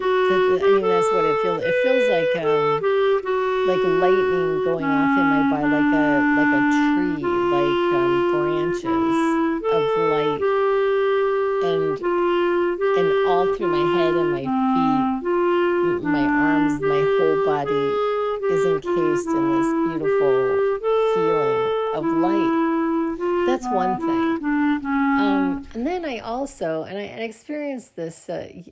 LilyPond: \new Staff \with { instrumentName = "clarinet" } { \time 4/4 \tempo 4 = 75 fis'8. g'16 a'4 b'4 a'8 g'8 | fis'2 cis'4 d'4~ | d'4 f'2 e'4 | a'4 g'2 f'4 |
g'4 f'4 c'4 f'4 | d'4 g'4 gis'4 g'8 f'8 | e'4 g'4 a'4. e'8~ | e'4 f'8 b8 e'8 d'8 cis'4 | }